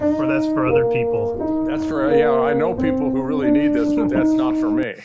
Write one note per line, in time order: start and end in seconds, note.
0.00 0.68 D#4
0.69 1.38 A#3
1.39 2.07 D#4
2.07 2.76 A#3
2.77 3.42 C4
3.42 4.11 D4
4.13 4.82 D#4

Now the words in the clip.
or that's for other people. That's for yeah. I know people who really need this, but that's not for me.